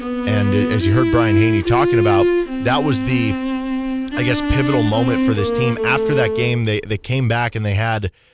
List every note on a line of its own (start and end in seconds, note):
0.00 0.80 B3
0.80 1.62 E4
1.64 2.46 F4
2.46 4.10 C4
4.11 4.92 D4
4.92 5.33 C4
5.36 5.76 A#3
5.76 6.58 A3